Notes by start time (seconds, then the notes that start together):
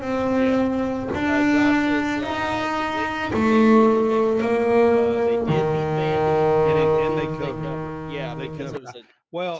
0.00 C4
1.14 D4
2.22 D#4
3.33 A3
4.41 A#3
5.48 D#3